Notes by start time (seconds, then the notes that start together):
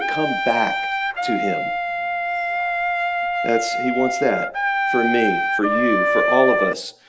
0.00 G5
1.16 F5
4.53 G5
5.62 D5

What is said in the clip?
come back to him. That's, he wants that for me, for you, for all of us.